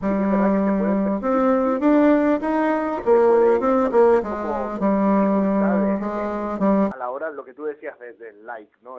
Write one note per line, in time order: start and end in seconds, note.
0.01 1.21 G3
1.21 1.80 C4
1.80 2.40 D4
2.41 3.01 D#4
3.05 3.59 A#3
3.59 3.89 C4
3.91 4.21 A#3
4.22 4.79 G#3
4.79 5.99 G3
5.99 6.59 G#3
6.59 6.89 G3